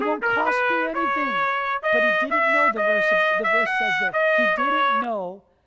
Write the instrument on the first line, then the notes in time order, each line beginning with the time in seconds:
trumpet
0.00 G#4
0.22 A#4
0.45 B4
0.94 C#5
1.82 D#5
2.29 E5
2.76 D#5
3.43 E5
3.66 F#5
4.12 D#5
4.57 C#5